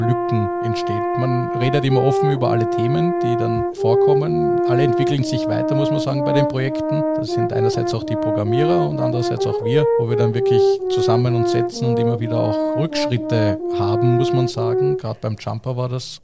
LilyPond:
\new Staff \with { instrumentName = "horn" } { \time 4/4 \tempo 4 = 128 f'1 | g'4 f'2. | g'4 f'2 dis'4~ | dis'4 d'4 dis'4. f'8 |
g'8 f'8 dis'4 f'4 dis'8 f'8 | g'16 gis'16 ais'4 gis'8 g'4 fis'4 | f'4 ais4 dis'4. d'8 | dis'4 f'2 fis'4 | }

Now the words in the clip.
Lücken entstehen. Man redet immer offen über alle Themen, die dann vorkommen. Alle entwickeln sich weiter, muss man sagen, bei den Projekten. Das sind einerseits auch die Programmierer und andererseits auch wir, wo wir dann wirklich zusammen uns setzen und immer wieder auch Rückschritte haben, muss man sagen. Gerade beim Jumper war das